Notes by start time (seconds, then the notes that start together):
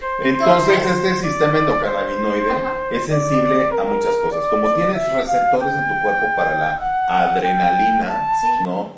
0.01 C5
1.22 D5
1.84 C5
3.10 D5
3.70 A#4
4.31 D5
4.93 E5
5.26 F5
5.59 G5
6.79 F#5
7.42 G5
8.07 A5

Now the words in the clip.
Entonces, Entonces- este sistema endocannabinoide Ajá. es sensible a muchas cosas. Como tienes receptores en tu cuerpo para la adrenalina, Sí. ¿no?